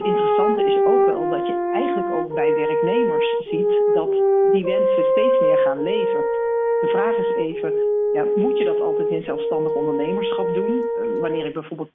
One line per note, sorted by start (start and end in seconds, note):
0.00 0.56 G#4
0.56 1.13 G4
1.13 2.28 F4
2.30 3.45 A#4
3.46 4.03 G#4
4.03 4.60 G4
4.63 5.76 C5
5.76 7.49 A#4
7.50 9.23 G#4
9.26 11.56 A#4